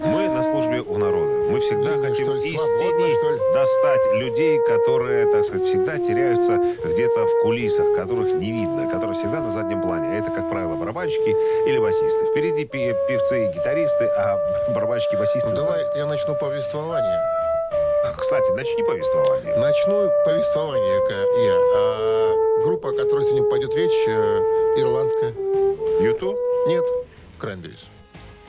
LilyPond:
\new Staff \with { instrumentName = "horn" } { \time 4/4 \tempo 4 = 71 dis'4 gis'2 ais'4 | c''4 ais'4 gis'8 fis'8 f'4 | ais'4 gis'8 fis'8 e'2~ | e'4 a'2 cis''4 |
d''1 | e''4 d''8 c''8 ais'8 c''8 d''4~ | d''8 c''8 b'4 a'4 gis'4 | a'2 g'8 a'8 b'4 | }